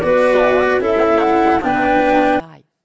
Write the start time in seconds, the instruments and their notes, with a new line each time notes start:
0.00 tuba B3, cello F#4, clarinet B4, flute D5
0.79 tuba C#4, cello E4, clarinet A4, flute E5
1.19 flute F#5
1.61 tuba B3, cello D4, clarinet B4, flute G5